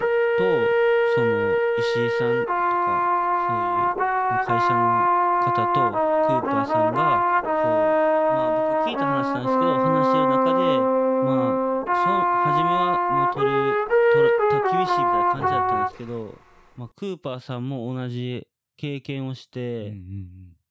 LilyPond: \new Staff \with { instrumentName = "trombone" } { \time 4/4 \tempo 4 = 121 ais'1~ | ais'4 f'2. | fis'4 f'2. | dis'4 cis'8 dis'8 f'4 dis'4~ |
dis'2 cis'4 c'4~ | c'1 | f'2. gis'4 | ais'4 gis'8 fis'8 f'4 fis'4 | }